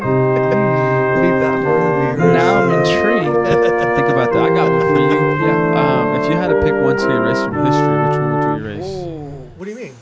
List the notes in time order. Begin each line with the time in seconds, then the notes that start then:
0.00 C3 D#4 G4 C5
1.14 C4
1.62 A#3 D4
2.16 A3 C4 F4 F5
2.69 D#5
3.23 A#3 D5
4.30 E3 G4 C5
4.85 D3
5.37 E3 A3 D4
5.89 F#3
6.44 G3 A#3 A#4
6.99 C4 E4
7.52 D3 D4 F#4 A4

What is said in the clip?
Hmm. Leave that for the Mm. viewers. now I'm uh, intrigued. Think about that. I got one for you. yeah. Um, if you had to pick one to erase from history, which one would you erase? Oh. What do you mean?